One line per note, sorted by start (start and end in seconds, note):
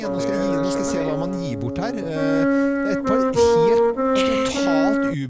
0.00 2.10 C#3
2.14 3.03 C#4
3.03 3.33 C4
3.34 3.94 A#3
3.95 4.52 C4
4.52 5.12 C#4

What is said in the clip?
jeg. Nå skal, jeg, gi, nå skal jeg se hva man gir bort her. Eh, Det er et par helt totalt